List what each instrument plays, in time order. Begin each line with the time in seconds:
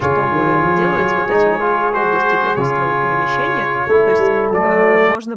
0.00 tuba C#3, trombone F4, horn G#4, trumpet C#5
0.31 tuba D#3
0.62 tuba F3
0.96 tuba F#3
1.27 tuba G#3, trombone D#4
1.60 trombone F4
1.93 trombone F#4, trumpet C5
2.55 tuba C#3, trombone F4, trumpet C#5
3.87 tuba A3, trombone E4, horn A4
4.18 tuba G3
4.50 tuba F#3, trombone A3, trumpet D5